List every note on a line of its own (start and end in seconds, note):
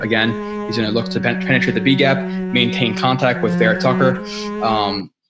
0.00 0.83 G#3
0.84 3.33 F#3
3.33 3.73 F3
3.73 4.15 F#3
4.17 5.00 G#3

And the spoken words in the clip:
Again, he's going to look to pen- penetrate the B gap, maintain contact with Vera Tucker. Um,